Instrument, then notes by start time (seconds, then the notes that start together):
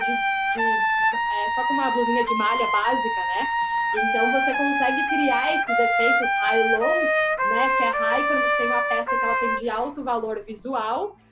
trumpet
0.00 G5
0.58 A5
1.13 A#5
2.26 C6
2.84 A#5
3.96 G5
4.53 G#5
5.09 G5
5.67 F5
6.22 G5
6.81 D#5
7.38 C5
7.93 D5
9.07 C5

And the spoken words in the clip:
de de é, só com uma blusinha de malha básica, né? Então você consegue criar esses efeitos high-low, né? Que é high quando você tem uma peça que ela tem de alto valor visual,